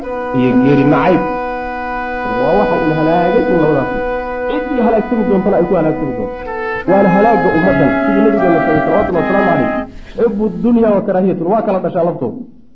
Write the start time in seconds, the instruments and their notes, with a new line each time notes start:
0.00 bassoon B3, clarinet D#4, oboe B4, flute F#5
6.45 oboe A4
6.83 bassoon C4, oboe G#4, flute G#5
7.59 bassoon C#4, clarinet C#4, flute E5
8.34 clarinet A#3, oboe G4
9.09 bassoon G#3, clarinet C4, oboe G#4, flute D#5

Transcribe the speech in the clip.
iyo geeri nacayb. Waa waxa in halaagay un labadaas ciddii halaagsami doontana ay ku halaagsami doonto. Waana halaaga ummadan siduu nabigeenu sheegay salawatullhi wasalaamu caleyh xubu dunya wa karaahiyatun waa kala dhashaa laftooda